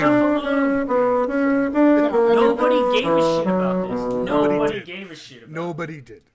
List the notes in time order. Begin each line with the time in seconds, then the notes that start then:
0.00 D4
0.43 C#4
0.87 B3
1.27 C#4
1.73 D4
2.11 A#3
2.57 B3
3.03 E3
3.44 F#3
3.87 B2
4.27 D3